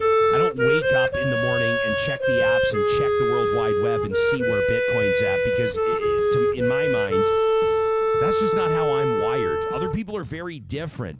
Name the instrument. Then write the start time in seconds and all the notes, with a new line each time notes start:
clarinet
0.00 A4
0.57 A#4
0.81 C5
1.12 C#5
2.20 C5
2.72 G#4
4.10 A#4
4.38 B4
5.74 A4
5.99 G#4
6.57 B4
7.09 A4